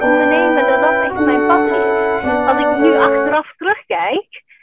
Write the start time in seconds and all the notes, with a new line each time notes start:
0.00 B3 D4 B4 G5
0.55 C#4 E4
1.09 F#4 F#5
1.16 D4 A4
1.66 C#4 E4
2.23 B3 D4 D5
2.77 A3 C#4 C#5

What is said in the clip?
ondernemen, dat dat echt mijn passie is. Als ik nu achteraf terugkijk,